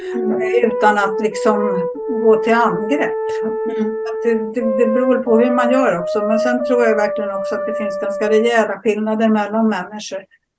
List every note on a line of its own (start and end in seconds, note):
0.00 0.64 F#4
0.64 0.97 B4
0.99 1.30 A4
1.30 1.95 B4
1.95 4.58 A4
4.59 5.24 C5
5.26 5.92 D5
5.96 6.59 D#5
6.59 8.57 D5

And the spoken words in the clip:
mm. Eh, utan att liksom gå till angrepp. Mm. Det, det, det beror på hur man gör också. Men sen tror jag verkligen också att det finns ganska rejäla skillnader mellan människor.